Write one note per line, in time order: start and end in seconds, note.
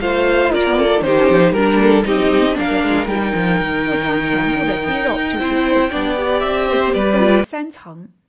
0.00 0.52 A3
0.00 1.03 F4
0.00 0.51 C5
0.00 0.51 F5
0.51 1.01 A#3
0.51 0.77 A#4
0.51 1.01 D5
0.77 1.03 A4
1.01 1.26 D#3
1.01 1.55 D#4
1.01 1.53 G4
1.01 1.52 C5
1.30 1.52 F3
1.52 2.04 G3
1.52 2.04 D4
1.52 2.03 A#4
1.52 1.79 A#4
1.81 2.05 A4
2.04 2.57 C4
2.04 2.54 D#4
2.04 2.57 G4
2.04 2.58 D#5
2.54 2.84 A#3
2.54 3.05 D4
2.54 5.39 A#4
2.54 3.07 F5
2.84 3.06 G#3
3.06 3.32 G3
3.06 5.37 D#4
3.06 6.39 G5
3.34 3.60 F3
3.60 4.88 D#3
4.89 5.39 D#4
5.39 5.90 C4
5.39 5.90 E4
5.39 5.90 C5
5.90 6.42 B3
5.90 6.16 D4
5.90 6.66 D5
6.16 7.18 G4
6.39 6.93 C4
6.39 6.90 E5
6.69 6.95 C5
6.93 7.44 G3
6.93 7.44 B4
6.93 7.44 D5
7.18 7.44 F4